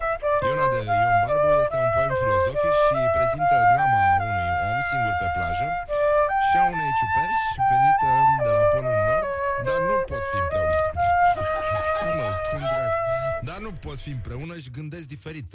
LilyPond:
\new Staff \with { instrumentName = "flute" } { \time 4/4 \tempo 4 = 143 e''8 d''8 c''4 f''4 d''4 | e''4 c''4 d''4 e''4 | f''4 g''4 f''2~ | f''2 d''4 g''4 |
a''2 g''4 a''4 | d''4 dis''4 cis''4 c''4 | cis''4 dis''4 f''4 dis''4~ | dis''2 e''2 | }